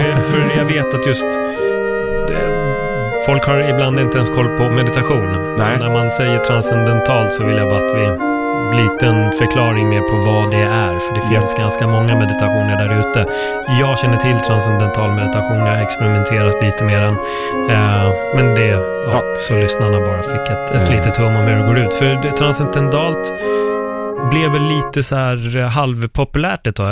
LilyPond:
<<
  \new Staff \with { instrumentName = "trumpet" } { \time 4/4 \tempo 4 = 77 dis''2. f''4~ | f''4 dis''2~ dis''8 f''8~ | f''8 g''4 dis''4 f''4 g''8 | gis''8 ais''4 gis''4.~ gis''16 fis''16 gis''8~ |
gis''8 f''8 fis''8 gis''4. fis''4 | f''4 dis''4 cis''4 f''4 | dis''2 f''2~ | f''4 dis''2 cis''4 | }
  \new Staff \with { instrumentName = "horn" } { \time 4/4 ais'4 c''8 d''8 dis''2 | d''4 ais'2~ ais'8 d''8 | c''8 d''4 c''4 ais'4.~ | ais'8 c''2 cis''4 dis''8~ |
dis''8 gis'4 cis''2 dis''8~ | dis''8 cis''4 c''8 gis'4 cis''4~ | cis''4 c''4 cis''2~ | cis''8 gis'8 ais'4 gis'2 | }
  \new Staff \with { instrumentName = "trombone" } { \time 4/4 g'4. gis'8 ais'4 c''4 | ais'8 gis'8 g'2~ g'8 ais'8 | gis'8 g'2 f'4 dis'8 | f'8 g'4 f'2 dis'8~ |
dis'8 cis'8 dis'8 f'2 dis'8 | f'16 fis'16 gis'4. f'4 ais'4~ | ais'4 gis'2. | cis'2 c'4 f'4 | }
  \new Staff \with { instrumentName = "tuba" } { \time 4/4 dis'8 d'8 c'4 g4 gis4 | ais4 dis2~ dis8 ais8~ | ais8 b4 c'4 d'4 dis'8~ | dis'8 e'4 f'4 ais4 c'8~ |
c'8 cis'4. c'8 ais4 c'8 | cis'4 gis4 cis'8 c'8 ais8 gis8 | fis4 gis4 cis4 cis'8 c'8 | ais8 gis8 fis4 gis4 cis4 | }
>>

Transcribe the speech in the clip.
För, för jag vet att just det, folk har ibland inte ens koll på meditation. Nej. Så när man säger transcendental så vill jag bara att vi liten förklaring mer på vad det är, för det finns yes. ganska många meditationer där ute. Jag känner till transcendental meditation, jag har experimenterat lite med den, eh, men det, ja, ja. så lyssnarna bara fick ett, ett eh. litet hum om hur det går ut. För det, transcendentalt blev väl lite så här eh, halvpopulärt ett tag.